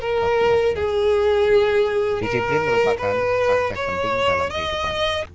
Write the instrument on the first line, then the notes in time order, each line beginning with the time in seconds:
violin
0.00 A#4
0.75 G#4
2.22 A#4
2.98 B4
3.75 C#5
4.50 D#5